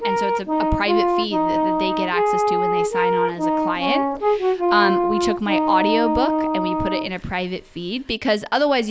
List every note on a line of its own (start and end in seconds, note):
0.00 0.42 A#4
0.44 0.84 D#4
0.84 1.25 F4
1.27 2.11 D#4
2.12 2.89 G#4
2.89 3.31 A#4
3.35 3.76 D#4
3.76 4.17 C#4
4.20 4.37 G#4
4.37 4.55 F#4
4.55 5.39 F4
5.44 7.11 D#4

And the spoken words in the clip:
And so it's a, a private feed that, that, they get access to when they sign on as a client. Um, we took my audiobook and we put it in a private feed because otherwise